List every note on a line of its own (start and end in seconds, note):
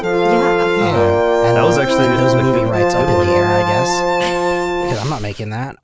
0.00 0.92 F3
0.00 1.83 F4
0.00 0.90 A4
0.00 0.92 F5
0.93 1.79 A#3
0.93 1.83 D5
0.93 2.72 G5
1.79 2.69 C4
1.79 2.70 E4
1.79 4.95 C5
2.70 4.95 F3
2.70 4.94 F4
2.70 4.95 A5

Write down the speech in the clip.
yeah Yeah. Um, and That was actually and those movie good- rights up good in the air, I guess, because I'm not making that.